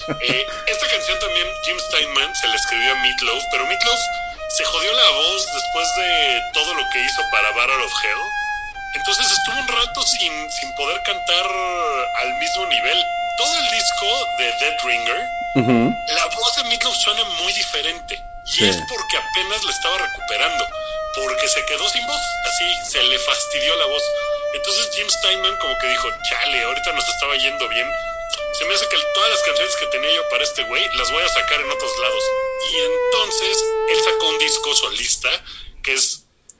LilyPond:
\new Staff \with { instrumentName = "violin" } { \time 4/4 \tempo 4 = 55 dis''2 g''4 f''4 | dis''4 f''4 g''4 gis''4 | g''4 f''2.~ | f''1~ |
f''4 a''4 g''8 f''8 dis''4 | f''4 d''2 e''4 | f''4 e''4 d''2 | e''4 c''4 b'8 a'4. | }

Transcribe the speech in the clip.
Eh, esta canción también Jim Steinman se la escribió a Meatloaf pero Meatloaf se jodió la voz después de todo lo que hizo para Battle of Hell. Entonces estuvo un rato sin, sin poder cantar al mismo nivel. Todo el disco de Dead Ringer la voz de Meatloaf suena muy diferente. Y Sí. es porque apenas la estaba recuperando. Porque se quedó sin voz. Así, se le fastidió la voz. Entonces Jim Steinman como que dijo, chale, ahorita nos estaba yendo bien. Se me hace que todas las canciones que tenía yo para este güey las voy a sacar en otros lados. Y entonces él sacó un disco solista que es